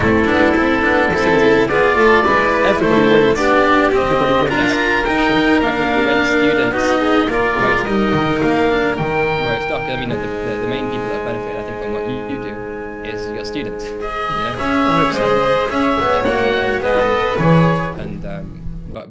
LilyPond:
<<
  \new Staff \with { instrumentName = "oboe" } { \time 4/4 \tempo 4 = 107 a'2. d''4~ | d''4 c''4 d''4 dis''4 | ais''4 g''4 f''2 | dis''4 d''4 dis''4 f''4 |
g''2 gis''2~ | gis''1~ | gis''4 dis''4 e''4 dis''4 | e''4 fis''4 dis''4 cis''4 | }
  \new Staff \with { instrumentName = "violin" } { \time 4/4 e'2 a'4 gis'8 a'8 | b'4 a'4 g'2 | ais'1 | fis'8 gis'8 ais'2.~ |
ais'2 c''2~ | c''1~ | c''2 cis''4 c''4 | cis''2 b'2 | }
  \new Staff \with { instrumentName = "cello" } { \time 4/4 c'8 d'8 e'8 d'8 e'4 f'4 | e'2 d'4 c'4 | f'4 dis'4 d'2 | dis'4 f'4 dis'4. d'8 |
dis'1~ | dis'1~ | dis'4 gis'2.~ | gis'4 fis'4 gis'16 a'8. gis'4 | }
  \new Staff \with { instrumentName = "double bass" } { \time 4/4 a8 b8 c'8 b8 c'4 b8 a8 | gis4 a4 b4 c'4 | d'4 dis'4 ais2 | b4 ais8 gis8 g8 dis8 ais4 |
dis2 gis2~ | gis1~ | gis2 cis'4 gis4 | cis'8 b8 ais4 b4 e4 | }
>>